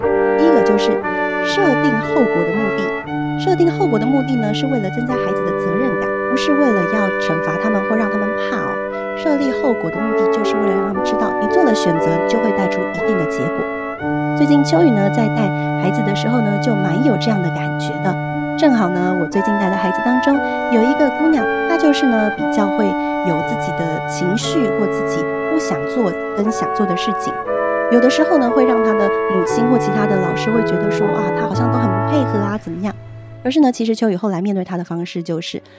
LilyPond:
<<
  \new Staff \with { instrumentName = "trumpet" } { \time 4/4 \tempo 4 = 59 g'4 d''4 e''4 fis''4~ | fis''4 d''2.~ | d''8. e''2 d''4 e''16~ | e''4.~ e''16 fis''2~ fis''16~ |
fis''2. a''4 | fis''4 g''4 fis''2 | e''2 cis''4 d''4 | cis''4 b'2 a'4 | }
  \new Staff \with { instrumentName = "horn" } { \time 4/4 d'4 a'2.~ | a'4 b'2.~ | b'4.~ b'16 a'8 g'8 fis'4 b'16~ | b'8. a'2.~ a'16~ |
a'1~ | a'1~ | a'2. b'4 | a'2 gis'4 e'4 | }
  \new Staff \with { instrumentName = "trombone" } { \time 4/4 ais4 d'4. cis'8 d'4~ | d'1~ | d'4.~ d'16 cis'4 d'4~ d'16~ | d'8. cis'4 d'2~ d'16~ |
d'2. e'4 | d'4 cis'4 d'2 | cis'2 fis'4 e'4~ | e'4 fis'4 e'8 d'8 cis'4 | }
  \new Staff \with { instrumentName = "tuba" } { \time 4/4 g4 fis8 d8 a4 d4~ | d4 g2.~ | g4~ g16 gis8 a4 b8 a8 g16~ | g8. a4 d2~ d16~ |
d2 d'4 cis'4 | b4 a4 d'4 d4 | a2. gis4 | a4 d4 e4 a,4 | }
>>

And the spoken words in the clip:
第一个就是设定后果的目的，设定后果的目的呢是为了增加孩子的责任感，不是为了要惩罚他们或让他们怕哦。设立后果的目的就是为了让他们知道，你做了选择就会带出一定的结果。最近秋雨呢在带孩子的时候呢，就蛮有这样的感觉的。正好呢，我最近带的孩子当中有一个姑娘，她就是呢比较会有自己的情绪或自己不想做跟想做的事情，有的时候呢会让他的母亲或其他的老师会觉得说啊，他好像都很不配合啊，怎么样？可是呢，其实秋雨后来面对他的方式就是，